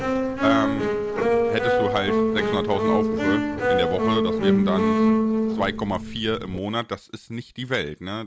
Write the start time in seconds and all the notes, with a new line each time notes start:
0.00 C4
0.37 C#4
0.78 G#3
1.20 A#3
1.58 B3
2.07 A3
2.38 G#3
2.78 A3
3.17 D4
3.59 B3
3.99 A3
4.39 G3
4.77 A3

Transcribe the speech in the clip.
ähm, hättest du halt 600.000 Aufrufe in der Woche, das wären dann 2,4 im Monat, das ist nicht die Welt, ne?